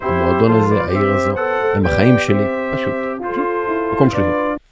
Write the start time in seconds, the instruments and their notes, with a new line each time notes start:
0.00 tuba C4, trombone E4, horn G4, trumpet C5
0.46 tuba F3, trombone F4, horn A4
0.67 horn B4, trumpet D5
0.88 tuba C4, trombone G4, horn C5, trumpet E5
1.35 tuba B3, trombone A4, trumpet F#5
1.60 tuba A3
1.82 tuba B3, trombone G4, horn D5, trumpet G5
2.27 tuba C4, horn C5, trumpet E5
3.19 tuba F4, trombone F4, horn A4, trumpet C5
3.67 tuba E4
4.11 tuba D4, horn B4, trumpet D5